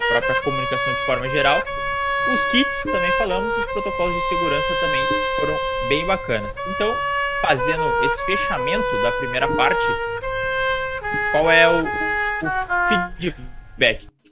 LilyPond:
\new Staff \with { instrumentName = "oboe" } { \time 4/4 \tempo 4 = 147 ais'8 c''8 cis''2 c''4 | cis''2. c''4 | ais'4 c''2.~ | c''1 |
cis''2~ cis''8 b'8 ais'4 | cis''4 b'2 ais'4~ | ais'4 c''2 gis'4 | ais'4 gis'4. fis'8 f'4 | }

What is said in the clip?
própria comunicação de forma geral. Os kits também falamos, os protocolos de segurança também foram bem bacanas. Então, fazendo esse fechamento da primeira parte, qual é o, o feedback?